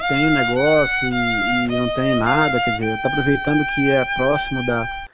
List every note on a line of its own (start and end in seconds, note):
0.00 0.55 F5
0.55 1.11 F#5
1.11 1.67 F5
1.69 2.25 D#5
2.25 2.80 F5
2.80 5.07 G5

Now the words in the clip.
tem negócio e, e não tem nada? Quer dizer, está aproveitando que é próximo da,